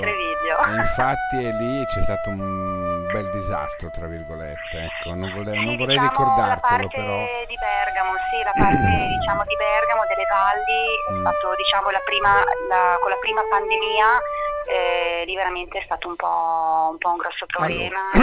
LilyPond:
\new Staff \with { instrumentName = "flute" } { \time 4/4 \tempo 4 = 127 d''4. e''8 fis''4 e''4~ | e''4 d''2. | e''1~ | e''1 |
fis''2 g''4 fis''8 e''8 | d''4 e''4 fis''4 d''4~ | d''4 cis''4 b'2 | a'2 d''4 b'4 | }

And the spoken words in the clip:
Treviglio. E infatti è lì c'è stato un bel disastro, tra virgolette. Ecco, non, vole- Sì, non vorrei diciamo ricordartelo, la parte però. di Bergamo, sì, la parte diciamo di Bergamo, delle valli, è Mm. stato diciamo la prima, la- con la prima pandemia eh, lì veramente è stato un po', un, po' un grosso problema